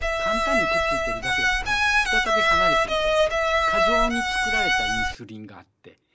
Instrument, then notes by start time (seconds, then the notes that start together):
violin
0.01 E5
1.21 F#5
1.66 G#5
2.05 F#5
2.25 E5
2.88 D#5
3.30 E5
4.10 F#5